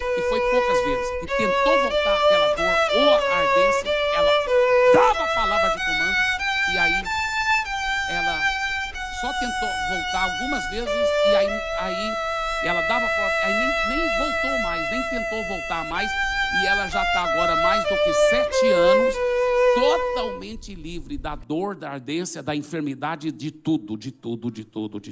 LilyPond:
\new Staff \with { instrumentName = "violin" } { \time 4/4 \tempo 4 = 94 b'2 cis''4 d''4 | e''8 d''8 cis''4 d''4 b'4 | e''4 fis''4 g''4 a''4 | g''2 fis''2~ |
fis''4 d''4 e''2~ | e''1~ | e''4 g''4. f''8 e''4 | d''4 c''4 b'2 | }